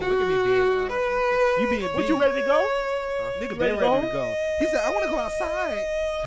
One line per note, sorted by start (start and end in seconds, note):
0.00 0.89 F#4
0.89 1.79 B4
1.81 3.59 C#5
3.59 6.25 D#5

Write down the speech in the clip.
Look at me being uh anxious. You being What you ready to go? Huh? Nigga You been ready ready, to go to go. He said, "I want to go outside."